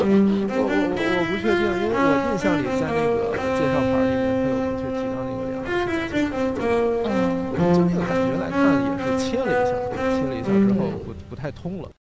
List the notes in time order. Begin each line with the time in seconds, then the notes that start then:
0.00 G3
0.48 C4
0.68 D4
0.97 E4
1.42 F4
1.92 C#4
2.40 D4
2.65 C4
2.85 A#3
3.36 C4
5.65 F4
5.86 E4
6.12 D4
6.32 C4
6.59 A#3
7.07 C4
7.57 F3
8.06 C4
8.50 C#4
8.98 C4
9.44 B3
9.96 C4
10.43 G3